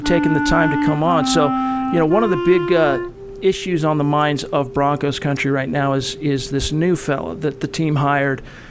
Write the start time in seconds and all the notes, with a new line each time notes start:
0.00 D4
1.02 C4
2.07 F4
3.10 G4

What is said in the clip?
taking the time to come on. So, you know, one of the big uh, issues on the minds of Broncos country right now is is this new fella that the team hired,